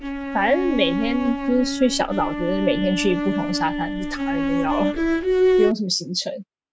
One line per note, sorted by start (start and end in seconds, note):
0.00 2.09 C#4
2.10 4.16 D4
4.16 4.68 C#4
4.68 4.94 D4
4.96 5.22 E4
5.22 5.72 F#4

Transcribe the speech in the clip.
反正每天就是去小岛，就是每天去不同的沙滩，就躺在那边就好了，不用什么行程。